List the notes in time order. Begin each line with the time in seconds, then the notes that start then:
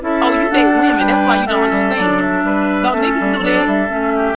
0.00 C#4 E4 A4 E5
0.48 D4 F#5
0.98 G3 B4 G5
1.46 A3 C#4 A4 E5
1.70 G3
1.96 F#3 D4 D5
2.20 E5
2.43 G3 B4
2.92 A3 C#4 A4
3.19 G3
3.39 F#3 D4 D5
3.66 G3 E5
3.87 A3 C#4
4.15 G4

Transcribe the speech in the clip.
oh, you date women. That's why you don't understand. No, niggas do that.